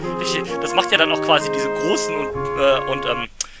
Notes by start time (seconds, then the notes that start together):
0.00 F3 C4 G#4
0.25 G4
0.46 A#3 C#4 F4 C#5
0.68 F4
0.92 D#3 D#4 G4
1.38 G#3 G#4 C5
2.33 C#3 F4 C#5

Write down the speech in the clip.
Richtig. Das macht ja dann auch quasi diese großen und äh, und ähm,